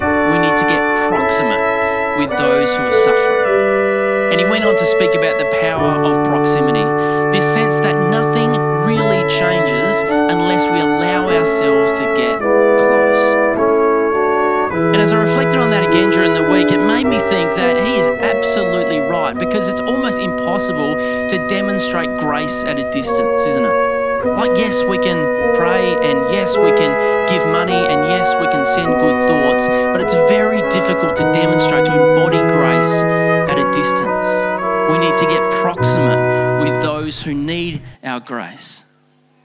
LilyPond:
<<
  \new Staff \with { instrumentName = "trumpet" } { \time 4/4 \tempo 4 = 52 d''4 e''4 fis''4 e''4~ | e''4 d''2~ d''8. e''16~ | e''8. fis''4 e''4 d''4 cis''16~ | cis''8. b'2 e''4~ e''16~ |
e''8. dis''2.~ dis''16 | cis''4 dis''2 e''4 | fis''4 dis''4 e''4 fis''4 | e''8 dis''8 cis''8 b'8 cis''4 b'4 | }
  \new Staff \with { instrumentName = "horn" } { \time 4/4 a'2 d''2 | cis''4 a'2.~ | a'2~ a'8. e'4~ e'16~ | e'16 fis'8 gis'2 ais'8 b'8 cis''16~ |
cis''8. b'2.~ b'16 | cis''4 b'2. | cis''4 b'2.~ | b'2 ais'4 fis'4 | }
  \new Staff \with { instrumentName = "trombone" } { \time 4/4 fis'4 e'4 b'2 | a'4 fis'2~ fis'8. e'16~ | e'8. d'4 cis'4 b4 cis'16~ | cis'16 d'8 e'2 g'4 fis'16~ |
fis'1~ | fis'2. gis'4 | fis'2 b8 cis'8 dis'8 b8 | gis'4 cis'8 dis'8 e'4 dis'4 | }
  \new Staff \with { instrumentName = "tuba" } { \time 4/4 d'4 cis'4 b8 a8 g4 | a4 d2~ d8. cis'16~ | cis'8. d'4 a4 gis4 a16~ | a8. e4 e'8 d'8 cis'8 b8 ais16~ |
ais8. b2.~ b16 | ais4 b4 ais4 gis4 | ais4 b4 gis4 dis4 | e4 fis2 b,4 | }
>>